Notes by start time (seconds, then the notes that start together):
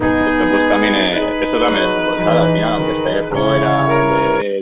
0.00 G#3 B3 D#4 G#4
1.09 D#4 G#4 B4
1.67 F#3
2.21 E3
2.77 D#3
3.34 C#3 E4 C#5
3.87 A#4